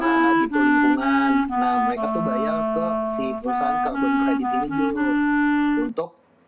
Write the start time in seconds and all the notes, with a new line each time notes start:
0.00 E4
0.49 D4
0.97 C#4
1.48 B3
1.95 A3
3.44 B3
3.91 C#4
4.40 B3
4.67 C#4
4.93 D4